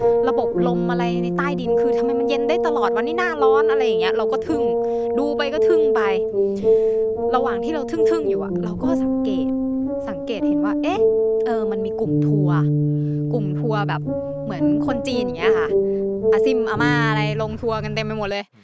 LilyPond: \new Staff \with { instrumentName = "tuba" } { \time 4/4 \tempo 4 = 111 ais4 f2 ais4~ | ais2~ ais16 a4.~ a16~ | a16 ais2 a4. g16~ | g16 a4 ais4. a8 g8 f16~ |
f16 c'2 cis'4 d'8.~ | d'16 a2 d4.~ d16~ | d2 cis'4 d'8 cis'8 | b8 a8 g4 a4 d4 | }